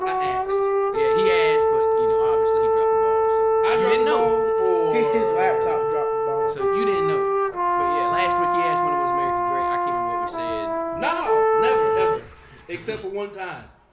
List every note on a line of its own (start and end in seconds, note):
0.00 0.47 F#4
0.47 0.93 G4
0.93 6.56 A4
6.58 7.52 G4
7.53 10.32 F4
10.32 11.25 E4
11.25 12.19 A4